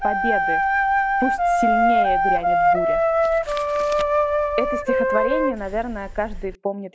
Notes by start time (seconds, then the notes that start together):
0.00 G5
1.37 F5
2.04 G5
2.42 F5
2.74 E5
3.46 D5
4.86 C5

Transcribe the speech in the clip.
победы, пусть сильнее грянет буря. Это стихотворение, наверное, каждый помнит